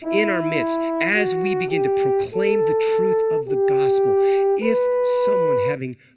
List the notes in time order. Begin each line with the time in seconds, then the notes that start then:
0.02 E4
1.13 F#4
1.68 G4
2.32 A4
3.46 G4
4.61 B4